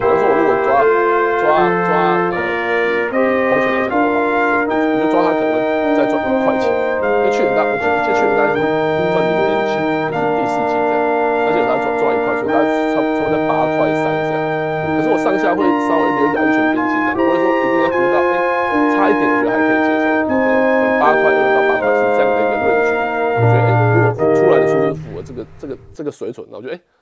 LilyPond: <<
  \new Staff \with { instrumentName = "trumpet" } { \time 4/4 \tempo 4 = 77 c''2. d''4 | dis''4 f''4 g''2~ | g''4 f''2 g''4~ | g''4 f''2. |
g''1 | ais''4 g''8 gis''8 ais''4 gis''4~ | gis''4 g''4 gis''4 g''4 | f''2. dis''4 | }
  \new Staff \with { instrumentName = "horn" } { \time 4/4 g'4 f'2. | c''4 ais'2. | c''2 ais'2~ | ais'1~ |
ais'1~ | ais'2 c''2 | ais'2 c''4 g'4 | c''4 ais'4. gis'8 g'4 | }
  \new Staff \with { instrumentName = "trombone" } { \time 4/4 e'4 f'4 a'4 ais'4 | g'4 f'4 dis'2~ | dis'2 d'4 dis'4~ | dis'4 d'2. |
dis'1 | f'4 dis'8 f'8 g'4 f'4~ | f'4 dis'2.~ | dis'2 d'4 ais4 | }
  \new Staff \with { instrumentName = "tuba" } { \time 4/4 ais4 a4 f4 ais4 | c'4 d'4 dis'4. d'8 | c'8 ais8 gis4 ais8 gis8 dis8 f8 | g8 dis8 ais2. |
dis'4 dis2 dis'4 | d'4 dis'4 e'4 f'4 | d'4 dis'4 c'4 ais4 | gis4 ais4 ais,4 dis4 | }
>>